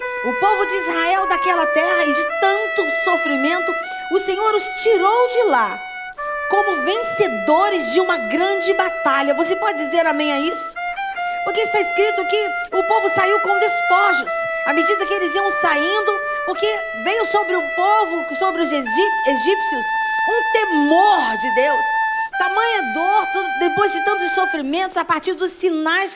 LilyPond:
\new Staff \with { instrumentName = "trumpet" } { \time 4/4 \tempo 4 = 78 b'4. cis''8 d''4 e''4~ | e''4 fis''2. | d''4 e''2.~ | e''2 f''16 g''16 f''4.~ |
f''8 e''4 f''4 e''4 d''8~ | d''4. e''2~ e''8~ | e''8 a''2.~ a''8~ | a''4 g''2. | }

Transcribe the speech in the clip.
o povo de Israel daquela terra e de tanto sofrimento, o Senhor os tirou de lá como vencedores de uma grande batalha. Você pode dizer amém a isso? Porque está escrito que o povo saiu com despojos. À medida que eles iam saindo, porque veio sobre o povo, sobre os egípcios, um temor de Deus. Tamanha dor, depois de tantos sofrimentos, a partir dos sinais